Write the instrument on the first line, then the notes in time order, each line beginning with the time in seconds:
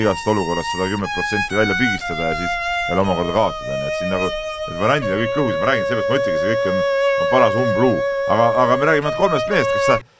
violin
0.00 A#5
1.04 G#5
1.50 F#5
2.00 F5
3.03 D#5
5.01 C#5
9.02 D#5
9.50 C#5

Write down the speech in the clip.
igast olukorrast sada kümme protsenti välja pigistada ja siis jälle omakorda kaotada, nii et siin nagu need variandid on kõik õhus ma räägin, seepärast ma ütlengi, see kõik on, on paras umbluu. aga, aga me räägime ainult kolmest mehest, kas sa